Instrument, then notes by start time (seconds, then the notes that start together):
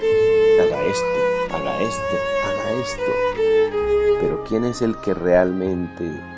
violin
0.00 A4
0.73 B4
1.49 C#5
2.97 B4
3.36 A4
3.71 G#4